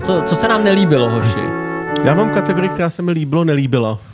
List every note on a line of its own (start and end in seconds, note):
0.00 1.39 F#3
0.00 0.94 A3
0.00 0.91 C#4
0.00 0.94 F#4
0.93 1.86 C#4
0.93 2.80 F#4
0.93 2.80 A4
1.39 1.86 E3
1.86 2.80 D3
1.86 2.79 D4